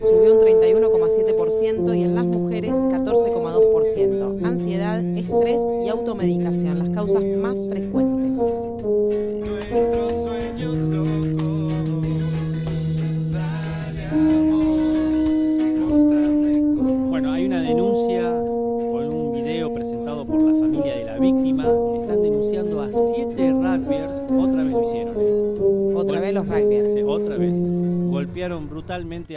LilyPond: \new Staff \with { instrumentName = "tuba" } { \time 4/4 \tempo 4 = 68 a2 f4 c'8 ais8 | a8 g8 f4 ais4 f4 | g4 c'8 ais8 gis4 ais4 | dis1 |
dis'2 d'4 c'4 | ais2. dis'8 cis'8 | c'8 ais8 gis4 ais8 c'8 cis'8 c'8 | ais8 gis8 g4 gis4 f4 | }